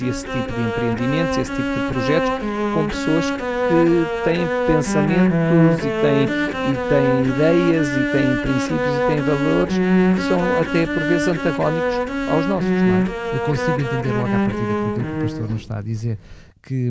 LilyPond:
\new Staff \with { instrumentName = "cello" } { \time 4/4 \tempo 4 = 124 cis'8 c'8 ais4 c'4 cis'4 | c'4 gis4 cis'4 b4 | ais4 b4 g8 fis8 e4 | a4 d'8 c'8 b4 cis'4 |
d'4. cis'8 b4 cis'4 | fis4 cis'8 b8 cis'8 d'4 cis'8 | b4 cis'4 fis4 ais4 | b8 ais8 gis8 g8 gis4 dis4 | }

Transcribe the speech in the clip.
e esse tipo de empreendimentos, esse tipo de projetos com pessoas que têm pensamentos e têm, e têm ideias e têm princípios e têm valores que são até por vezes antagónicos aos nossos, não é? Eu consigo entender logo à partida por aquilo que o pastor nos está a dizer que